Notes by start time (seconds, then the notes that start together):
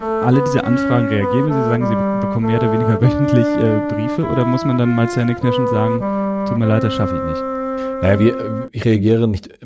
0.00 A3
0.31 B3
0.61 C#4
1.20 B3
1.48 A3
1.79 G3
2.42 A3
2.99 D4
4.20 E4
4.82 F4
5.40 B3
5.99 G3
6.60 C4